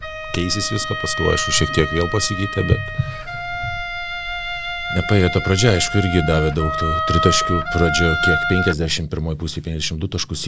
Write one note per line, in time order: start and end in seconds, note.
0.01 3.26 D#5
3.26 6.53 F5
6.58 7.65 D#5
7.65 8.73 F5